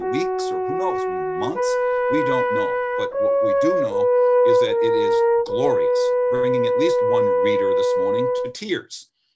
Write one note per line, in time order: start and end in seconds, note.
0.00 1.54 F#4
1.54 3.10 B4
3.11 3.89 C#5
3.90 4.68 B4
4.68 5.45 A#4
5.48 8.55 B4